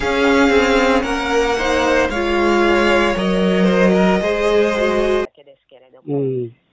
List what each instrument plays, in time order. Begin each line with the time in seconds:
0.00 viola C#4, cello C#4, violin G#4 F5
0.49 cello C4
1.02 cello A#3, violin A#4 F#5
1.58 viola D#4, violin C5
2.09 cello G#3, viola F4, violin C#5 F5
3.16 cello F#3, viola A#4, violin D#5
3.64 violin C5
3.93 violin A#4
4.21 cello G#3, viola G#4, violin C5
4.77 viola F#4